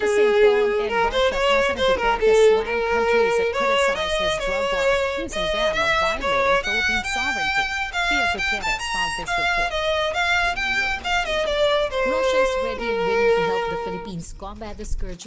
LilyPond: \new Staff \with { instrumentName = "violin" } { \time 4/4 \tempo 4 = 136 gis'2 ais'8 c''8 cis''4 | c''8 ais'8 a'4 ais'2 | cis''4 dis''4 cis''2 | dis''4 e''4 cis''4 fis''4 |
g''2 f''4 g''8 a''8 | ais''4 f''4 dis''4 f''4 | g''4 f''8 dis''8 d''4 c''4~ | c''4 ais'2. | }